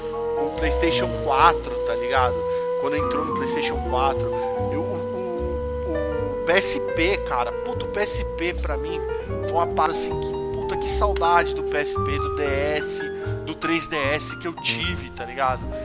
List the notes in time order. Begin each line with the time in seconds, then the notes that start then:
0.00 A#4
0.52 B4
1.09 A#4
1.63 B4
3.26 A#4
3.81 B4
8.69 A4
9.26 G4